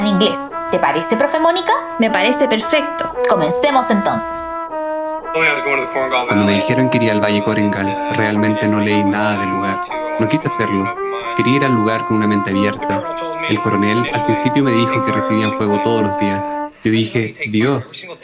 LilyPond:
\new Staff \with { instrumentName = "trombone" } { \time 4/4 \tempo 4 = 115 cis'4 e'2. | d'4 e'4 b4 e'4~ | e'4 dis'4 e'2 | dis'2. d'4 |
dis'4 d'8 dis'8 f'4 dis'4 | f'4 g'8 f'2~ f'8 | c'8 d'8 e'4 f'4 d'4 | c'2 d'2 | }